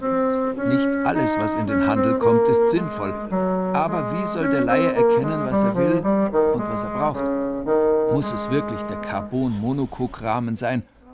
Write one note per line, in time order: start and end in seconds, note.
0.00 0.55 C4
0.56 1.11 C#4
1.14 1.66 D#4
1.66 1.94 C#4
1.94 2.20 C4
2.20 2.74 A#3
2.74 3.29 G#3
3.30 3.84 F#3
3.86 4.39 G#3
4.39 4.66 C#4
4.67 4.94 C4
4.94 5.21 A#3
5.21 5.48 G#3
5.50 5.73 G3
5.73 6.00 F3
6.02 6.30 G3
6.31 6.57 D#3
6.57 7.11 G#3
7.13 7.65 C#3
7.65 8.19 D#3
8.21 9.30 G#3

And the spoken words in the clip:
Nicht alles, was in den Handel kommt, ist sinnvoll. Aber wie soll der Laie erkennen, was er will und was er braucht? Muss es wirklich der Carbon-Monocoque-Rahmen sein?